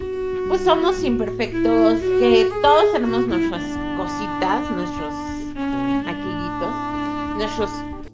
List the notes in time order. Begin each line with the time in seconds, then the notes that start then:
0.00 F#4
1.51 E4
2.01 F#4
2.50 G#4
3.03 F#4
3.29 E4
3.53 D4
5.55 C#4
6.03 D4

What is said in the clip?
pues somos imperfectos, que todos tenemos nuestras cositas, nuestros aquillitos, nuestros